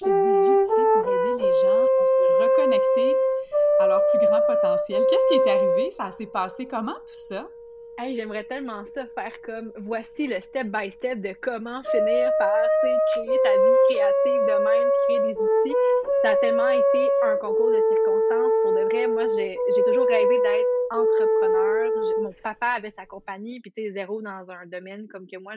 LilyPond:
\new Staff \with { instrumentName = "horn" } { \time 4/4 \tempo 4 = 86 g'4 a'8 b'8 c''2~ | c''4 d''2 c''4~ | c''8 ais'2.~ ais'8~ | ais'1~ |
ais'4 dis''2 c''4 | cis''2 a'8 b'8 cis''4~ | cis''4 a'2. | b'2 a'2 | }